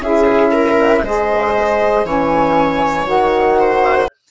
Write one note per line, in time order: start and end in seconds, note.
0.00 1.02 C#4
0.00 1.03 E4
0.00 0.51 G#4
0.00 1.03 E5
0.51 1.02 A#4
1.02 2.04 G#3
1.02 2.05 G#4
1.02 2.06 C5
1.02 2.05 D#5
2.04 3.06 E3
2.04 3.04 C#4
2.04 3.58 C#5
2.04 3.07 G#5
3.04 4.08 D#3
3.04 4.06 F#4
3.04 4.08 F#5
3.58 4.08 C5